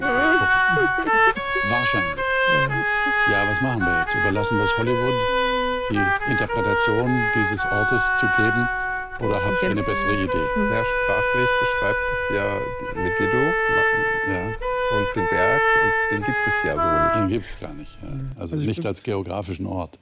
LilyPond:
\new Staff \with { instrumentName = "oboe" } { \time 4/4 \tempo 4 = 111 fis'2 a'8 cis''4. | c''4 gis'2 fis'8 gis'8 | ais'4 b'2 g'8 gis'8 | ais'4 gis'4 fis'2~ |
fis'4 b'4 cis''4 b'4~ | b'1 | a'2. b'4 | a'2 gis'4 e'4 | }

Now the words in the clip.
äh, gucken. Wahrscheinlich. Ja. ja, was machen wir jetzt? Überlassen wir es Hollywood, die Interpretation dieses Ortes zu geben? Oder habt ihr eine bessere Idee? Na, sprachlich beschreibt es ja Megiddo. Ja und den Berg und den gibt es ja so nicht. Den gibt es gar nicht. Ja. Also, also, nicht als geografischen Ort.